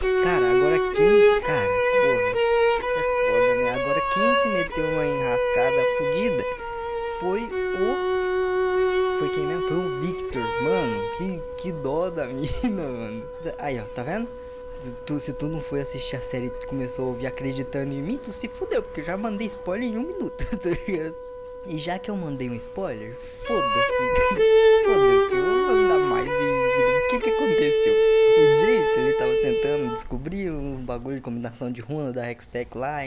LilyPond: \new Staff \with { instrumentName = "violin" } { \time 4/4 \tempo 4 = 64 fis'4 gis'8 b'4 ais'8 b'4 | cis''4 b'2 ais'4 | fis'2. ais'4 | b'1~ |
b'1~ | b'1~ | b'4 cis''8 b'8 a'8 g'8 fis'4 | b'4 a'2. | }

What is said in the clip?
Cara, agora quem, cara, porra, é foda, né? Agora quem se meteu numa enrascada fodida foi o foi quem mesmo? Foi o Victor, mano. Que, que dó da mina, mano. Aí, ó, tá vendo? Tu, se tu não foi assistir a série e começou a ouvir acreditando em mim, tu se fudeu, porque eu já mandei spoiler em um minuto, tá ligado? E já que eu mandei um spoiler, foda-se. foda-se, eu vou mandar mais e o que que aconteceu? O Jace, ele tava tentando descobrir um bagulho de combinação de runa da Hextech lá,